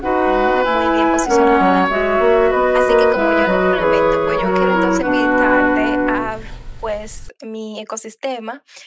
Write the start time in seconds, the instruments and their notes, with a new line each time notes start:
0.00 bassoon D#4, clarinet F#4, oboe B4, flute F#5
0.63 bassoon E4, clarinet E4, flute G#5
1.23 bassoon A#3, clarinet C#4, oboe C#5, flute F#5
1.59 bassoon F#3
1.89 bassoon G#3, clarinet F#4, flute E5
2.18 bassoon A#3
2.50 bassoon B3, oboe B4, flute D#5
2.86 bassoon A#3
3.15 bassoon G#3, clarinet E4, flute E5
3.45 bassoon F#3, clarinet F#4, flute D#5
3.75 bassoon E3, clarinet G#4, flute C#5
4.37 bassoon F#3, clarinet F#4, oboe A#4
4.72 clarinet E4
5.01 bassoon B2, clarinet D4, oboe F#4, flute B4